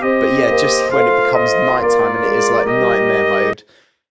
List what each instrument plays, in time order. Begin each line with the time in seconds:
0.00 tuba C4, trombone G4, horn C5, trumpet D#5
0.49 tuba A#3
0.90 tuba A3, trombone F4, trumpet F5
1.34 trumpet D#5
1.78 tuba A#3, horn A#4, trumpet D5
2.23 tuba G#3
2.66 tuba G3, trombone G4, trumpet D#5